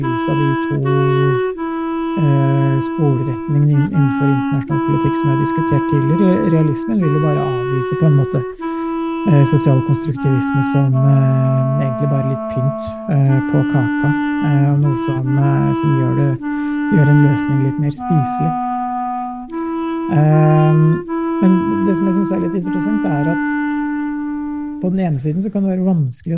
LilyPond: \new Staff \with { instrumentName = "clarinet" } { \time 4/4 \tempo 4 = 77 e'4 fis'4 e'2~ | e'8. d'16 cis'4 e'2~ | e'4 fis'2 e'4~ | e'4 cis'4 a2~ |
a4 d'2 e'8 d'16 e'16~ | e'4 d'2 b4~ | b4 e'4 f'4 e'4~ | e'4 d'2. | }